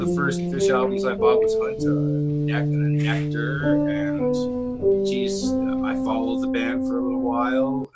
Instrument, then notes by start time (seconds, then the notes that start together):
tuba
0.00 F3
0.57 G3
1.18 A3
1.78 D3
3.62 D4
4.18 B3
4.81 G3
5.41 C4